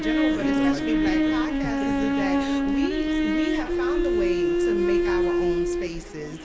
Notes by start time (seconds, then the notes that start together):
0.00 D#4
0.40 C#4
0.76 D#4
1.48 C#4
2.90 D#4
3.68 F4